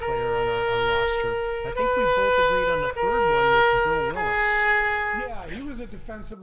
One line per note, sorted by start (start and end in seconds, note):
0.00 1.75 A#4
1.75 2.93 B4
2.95 4.13 A#4
4.14 5.32 G#4